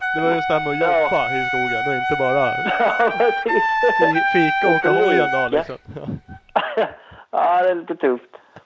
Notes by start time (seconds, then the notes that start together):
0.00 F#5
3.10 G5
3.47 A5
4.14 G5
4.82 F#5